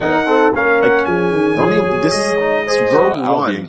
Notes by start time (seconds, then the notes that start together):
0.00 D#4 A#4 F#5
0.25 C4 A4
0.53 A#3 C#4 A#4 F5
0.81 F#5
1.05 F3 G#4 G#5
1.31 D#3
1.58 F3 G#4 C#5
1.86 F#3
2.10 G#3 D#5
2.39 D#4
2.65 G#4 C5
2.92 F#4